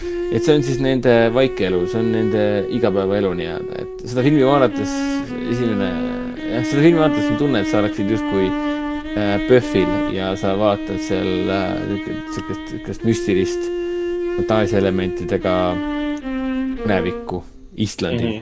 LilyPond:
\new Staff \with { instrumentName = "viola" } { \time 4/4 \tempo 4 = 111 f'2 fis'2~ | fis'2.~ fis'8. dis'16~ | dis'8. cis'4 b2 dis'16~ | dis'8. d'4 dis'4 d'4~ d'16~ |
d'8. dis'4 d'4 dis'4~ dis'16~ | dis'1 | f'1~ | f'8 dis'8 d'4 c'4 ais4 | }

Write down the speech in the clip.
et see on siis nende vaikeelu, see on nende igapäevaelu nii-öelda, et seda filmi vaadates esimene, jah, seda filmi vaadates on tunne, et sa oleksid justkui äh, PÖFFil ja sa vaatad seal niisugust, müstilist fantaasiaelementidega põnevikku Islandilt mm.